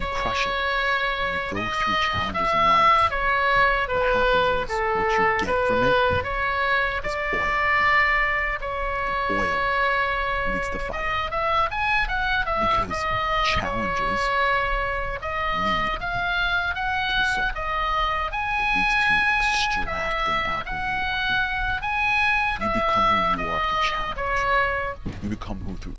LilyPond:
\new Staff \with { instrumentName = "oboe" } { \time 4/4 \tempo 4 = 77 cis''2 dis''4 e''4 | cis''4 b'4 a'4 b'4 | cis''4 d''2 cis''4~ | cis''2 dis''8 e''8 gis''8 fis''8 |
e''8 dis''4 cis''2 dis''8~ | dis''8 f''4 fis''4 dis''4 gis''8~ | gis''4. e''4 fis''4. | gis''4 e''4 dis''4 cis''4 | }